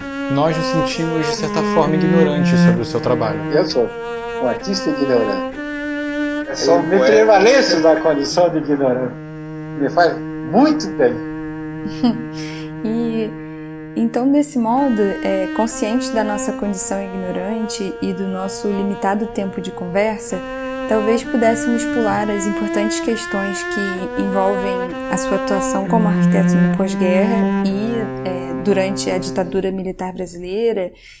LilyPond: \new Staff \with { instrumentName = "cello" } { \time 4/4 \tempo 4 = 65 cis'8 c'8 ais8 gis8 fis8 f8 dis4 | ais4 c'4 d'4 dis'4~ | dis'4 dis2.~ | dis1 |
dis'4 c'4 ais2~ | ais2 c'4 d'4 | e'4 f'4 b4 c'4 | f4 g4 c2 | }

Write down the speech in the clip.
nós nos sentimos de certa forma ignorantes sobre o seu trabalho. Eu sou um artista ignorante. É só Eu um me poeta. prevaleço da condição de ignorante. Me faz muito bem. E então, desse modo, é, consciente da nossa condição ignorante e do nosso limitado tempo de conversa, talvez pudéssemos pular as importantes questões que envolvem a sua atuação como arquiteto no pós-guerra e é, durante a ditadura militar brasileira